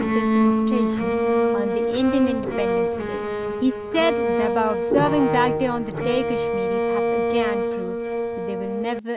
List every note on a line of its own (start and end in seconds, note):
0.00 0.98 A3
0.98 1.96 A#3
1.96 2.46 C4
2.50 2.98 A#3
2.98 3.98 G#3
3.98 4.98 A#3
4.98 5.98 D#3
6.00 8.99 A#3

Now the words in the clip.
protest demonstrations on the Indian Independence Day. He said that by observing Black Day on the day, Kashmiris have again proved that they will never